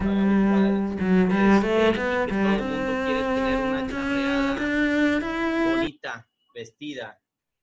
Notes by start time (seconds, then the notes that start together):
0.00 G3
1.00 F#3
1.30 G3
1.62 A3
1.96 B3
2.30 G3
2.58 C4
3.91 C#4
4.58 D4
5.21 E4